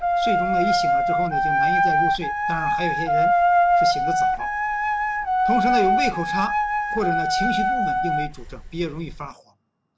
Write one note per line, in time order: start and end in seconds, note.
0.00 1.29 F5
1.29 2.17 G5
2.21 3.06 G#5
3.06 3.92 F5
3.92 4.36 F#5
4.38 5.24 G#5
5.24 6.12 F#5
6.12 6.99 G#5
7.00 8.31 F#5